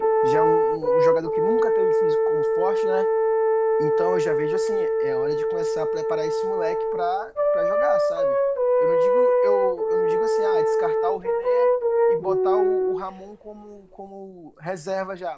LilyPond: \new Staff \with { instrumentName = "horn" } { \time 4/4 \tempo 4 = 147 a'2 b'4 a'4~ | a'1~ | a'1~ | a'1~ |
a'2 d''2 | cis''4 b'2. | a'2.~ a'8 ais'8 | b'4 ais'4 fis'2 | }